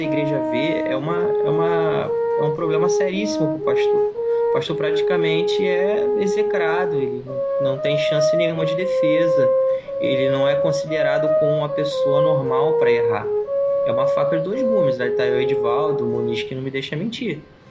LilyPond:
\new Staff \with { instrumentName = "horn" } { \time 4/4 \tempo 4 = 116 dis'2 gis'2 | ais'4 gis'4 dis'4 gis'4 | ais'4 gis'2.~ | gis'2 cis''4 dis''4~ |
dis''8 cis''8 c''2 cis''4~ | cis''4 dis''4. cis''8 c''4 | ais'4. gis'8 cis''2 | c''4 gis'2. | }